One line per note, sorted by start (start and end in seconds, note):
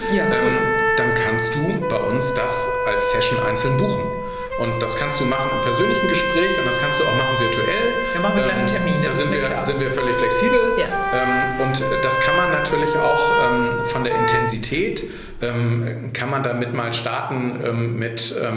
0.00 1.80 A4
1.80 4.50 B4
4.50 9.95 C5
9.95 10.86 B4
10.89 11.80 G4
11.80 12.69 C5
12.69 14.05 A#4
14.08 14.54 A4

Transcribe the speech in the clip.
Ja, cool. Ähm, dann kannst du bei uns das als Session einzeln buchen. Und das kannst du machen im persönlichen Gespräch und das kannst du auch machen virtuell. Da machen wir gleich einen ähm, Termin. da sind wir, sind wir völlig flexibel. Ja. Ähm, und das kann man natürlich auch ähm, von der Intensität, kann man damit mal starten mit